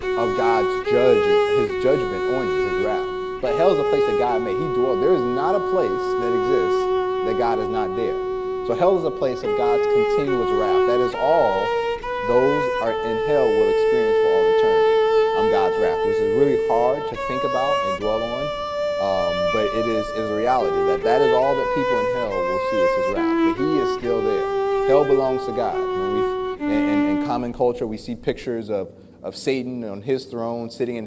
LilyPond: \new Staff \with { instrumentName = "violin" } { \time 4/4 \tempo 4 = 70 fis'4 gis'4 fis'2 | gis'4 fis'2.~ | fis'2. gis'4 | fis'4 ais'4 b'4 a'4~ |
a'1 | cis''4 d''2. | g'8 a'8 b'4 c''4 e'8 fis'8 | g'2 fis'4 d'4 | }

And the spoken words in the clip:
of God's judging, His judgment on you, His wrath. But hell is a place that God made. He dwells. There is not a place that exists that God is not there. So hell is a place of God's continuous wrath. That is all those are in hell will experience for all eternity. Um, God's wrath, which is really hard to think about and dwell on. Um, but it is, is a reality that that is all that people in hell will see is his wrath. But he is still there. Hell belongs to God. When we, in, in common culture, we see pictures of, of Satan on his throne, sitting in